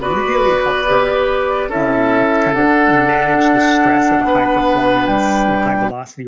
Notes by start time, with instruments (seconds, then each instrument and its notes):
0.00 bassoon B3, clarinet F#4, oboe B4, flute D5
0.86 clarinet G4
1.68 bassoon C#4, clarinet E4, oboe A4, flute E5
2.53 bassoon D4, clarinet D4, flute F#5
4.23 bassoon B3, oboe B4
5.06 bassoon G3, flute G5